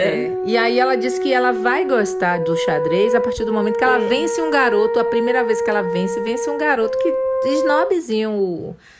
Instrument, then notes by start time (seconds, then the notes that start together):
horn
0.00 F#4
2.30 B4
3.38 A#4
6.80 C5